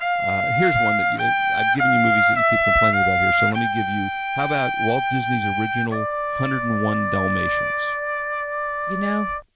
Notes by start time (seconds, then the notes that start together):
0.00 F5
1.18 G5
1.79 F5
2.35 E5
2.93 F5
3.54 G5
5.90 D5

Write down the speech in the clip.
Uh, here's one that you, I've given you movies that you keep complaining about here. So let me give you. How about Walt Disney's original 101 Dalmatians? You know,